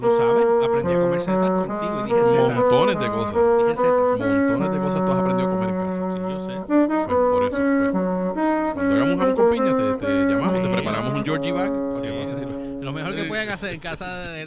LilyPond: \new Staff \with { instrumentName = "bassoon" } { \time 4/4 \tempo 4 = 144 ais2 f4 fis4 | gis4 ais4 b4 gis4 | ais4 b4 cis'4 fis4~ | fis1 |
d'8 dis'8 b4 cis'4 fis4 | dis'4 cis'4 c'8 ais8 c'4 | cis'4 fis4 gis4 cis4~ | cis1 | }